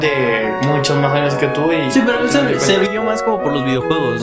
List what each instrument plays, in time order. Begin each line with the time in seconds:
0.00 tuba C#3, trombone F4, horn C#5, trumpet G#5
0.41 tuba F#3, trombone F#4, trumpet A#5
0.64 tuba G#3
0.85 tuba A#3, trumpet F#5
1.26 tuba B3, horn D#5, trumpet G#5
1.68 tuba C#4, trombone E4, horn C#5
2.10 tuba D#4, trombone F#4, trumpet F#5
2.34 horn B4
2.50 tuba G#3, trombone G#4, trumpet E5
2.96 tuba A#3, trombone F#4, horn C#5
3.37 tuba B3, trumpet D#5
3.58 horn B4
3.79 tuba E3, trombone G#4, trumpet G#5